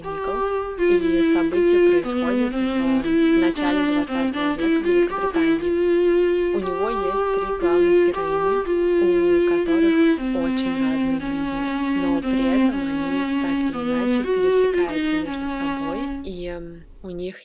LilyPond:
\new Staff \with { instrumentName = "viola" } { \time 4/4 \tempo 4 = 118 g'4. f'8 e'4 f'4 | b4 c'4 e'4 d'4 | c'8 d'8 e'8 f'8 g'8 e'8 f'4~ | f'4 g'2 f'4 |
g'4 f'2 e'4 | c'2 cis'2 | c'4 cis'2 b4 | fis'4 f'16 dis'8. cis'2 | }